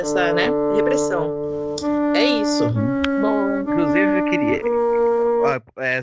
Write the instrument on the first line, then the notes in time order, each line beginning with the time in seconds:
bassoon
0.00 D3
1.80 D4
2.73 C#4
3.64 D4
4.61 A#3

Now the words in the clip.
essa, né, repressão. É isso. Uhum. Boa. Inclusive, eu queria, é,